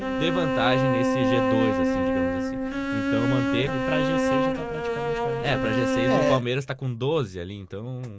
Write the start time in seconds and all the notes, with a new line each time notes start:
0.00 C4
2.71 C#4
3.67 C4
4.55 A#3
5.48 C4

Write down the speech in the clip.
de vantagem nesse G2, assim, digamos assim. Então manter. Ah, e pra G6 já tá praticamente garantido. É, pra G6 É. o Palmeiras tá com 12 ali, então